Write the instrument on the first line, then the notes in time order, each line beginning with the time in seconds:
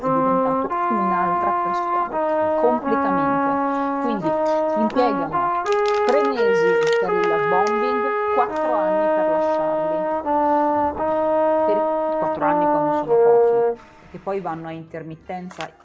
trombone
0.00 C4
0.69 F4
2.12 D#4
2.81 C#4
4.21 D#4
4.93 C#4
5.32 F4
5.64 G#4
6.35 A#4
7.07 G#4
8.48 D#4
10.24 D4
10.98 D#4
12.38 D4
13.05 A#3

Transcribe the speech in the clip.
è diventato un'altra persona, completamente. Quindi impiegano tre mesi per il love bombing, quattro anni per lasciarli. Per, quattro anni quando sono pochi, perché poi vanno a intermittenza,